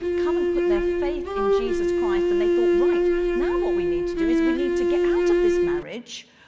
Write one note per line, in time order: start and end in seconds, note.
0.01 1.25 F4
1.25 1.66 G4
1.66 4.16 F4
4.16 4.57 E4
4.57 5.82 F4